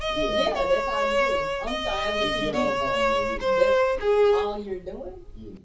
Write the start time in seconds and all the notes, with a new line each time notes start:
0.00 D#5
0.54 C#5
1.66 D#5
2.53 C#5
3.40 C5
4.00 G#4